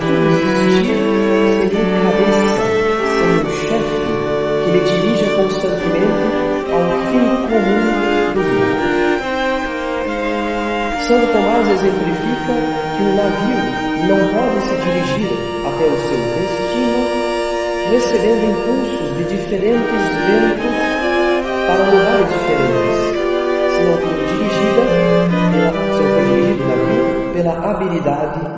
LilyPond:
<<
  \new Staff \with { instrumentName = "violin" } { \time 4/4 \tempo 4 = 70 b'4 cis''4 d''4 e''4 | d''2.~ d''8. dis''16~ | dis''8. f''4 g''2 f''16~ | f''4.~ f''16 g''2~ g''16~ |
g''4~ g''16 gis''8 ais''2~ ais''16~ | ais''2. g''4 | gis''4 g''4 f''8 dis''8 d''4 | dis''4 d''8 dis''16 f''16 d''4 c''4 | }
  \new Staff \with { instrumentName = "violin" } { \time 4/4 e'4 a4 a'4. g'8 | fis'2~ fis'8. g'4~ g'16~ | g'8. f'4 ais'4 c''4~ c''16~ | c''8. ais'2.~ ais'16~ |
ais'8. c''4 d''2~ d''16~ | d''2. ais'4 | dis''8 d''8 dis''8 d''8 c''4 g'4~ | g'8 c''4 b'16 a'16 b'4 g'4 | }
  \new Staff \with { instrumentName = "viola" } { \time 4/4 g'8 fis'8 e'4 d'4. cis'8 | a2~ a8. d'4 c'16~ | c'8. ais'8 gis'8 g'8 f'8 dis'4~ dis'16~ | dis'8. d'4 dis'2~ dis'16~ |
dis'4.~ dis'16 f'2~ f'16~ | f'2. g'8 f'8 | dis'8 f'8 g'4 f'2 | dis'8 g'8 gis'8 d'8 g'8 f'8 e'4 | }
  \new Staff \with { instrumentName = "cello" } { \time 4/4 e8 fis8 g4 fis8 g8 a4 | d2~ d8. b4 c'16~ | c'8. d'4 dis'8 d'8 c'8 ais8 gis16~ | gis8. ais4 dis2 dis'16~ |
dis'8. c'4 ais2~ ais16~ | ais2. dis'8 d'8 | c'4. ais8 a4 b4 | c'4 f4 g4 c4 | }
>>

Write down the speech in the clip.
subsistir sem um cabeça, sem um chefe que lhe dirija constantemente ao fim comum dos membros. Santo Tomás exemplifica que um navio não pode se dirigir até o seu destino recebendo impulsos de diferentes ventos para lugares diferentes, se não for dirigida pela, se não for dirigido o navio pela habilidade